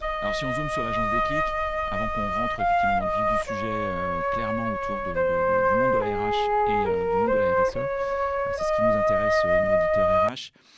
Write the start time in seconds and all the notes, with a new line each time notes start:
0.00 D#5
2.58 F5
3.00 D#5
3.46 C#5
5.15 C5
6.00 G#4
6.85 A#4
7.27 C5
7.73 C#5
8.57 D#5